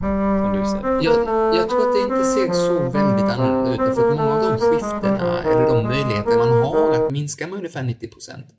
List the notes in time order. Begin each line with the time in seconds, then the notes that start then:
0.01 G3
0.81 C4
1.05 A#3
1.25 A3
1.67 B3
2.08 C4
2.47 F3
2.93 G3
3.35 C3
3.77 C4
3.95 A#3
4.16 A3
4.59 A#3
4.80 G#3
5.01 G3
5.18 F3
5.43 D#3
5.82 G#3
6.24 A#3
6.71 D#3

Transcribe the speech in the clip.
Som du ser det? Jag, jag tror att det inte ser så väldigt annorlunda ut, därför att många av de skiftena, eller de möjligheter man har att minska med ungefär 90%